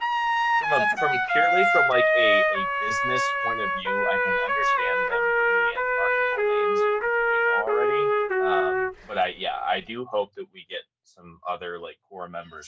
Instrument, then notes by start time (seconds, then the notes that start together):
trumpet
0.00 A#5
0.62 G#5
0.96 F#5
1.28 F5
1.91 D#5
2.54 C#5
3.85 B4
4.47 C#5
4.77 B4
5.10 A#4
5.75 B4
6.37 G#4
7.02 A#4
7.67 G#4
8.29 F#4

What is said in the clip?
from a from purely cast. from like a a business point of view, I can understand them bringing in marketable names and people we know already. Um, but I yeah, I do hope that we get some other like core members